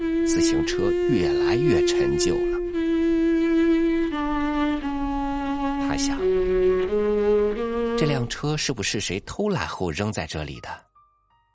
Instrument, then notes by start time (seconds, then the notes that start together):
viola
0.00 E4
0.68 F4
2.73 E4
4.11 D4
4.82 C#4
6.18 F#3
6.87 G#3
7.56 A#3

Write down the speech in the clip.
自行车越来越陈旧了。他想，这辆车是不是谁偷来后扔在这里的？